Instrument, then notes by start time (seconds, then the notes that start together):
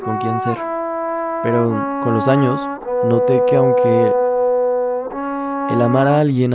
trombone
0.00 F#4
0.56 E4
1.67 C#4
2.84 B3
5.11 C#4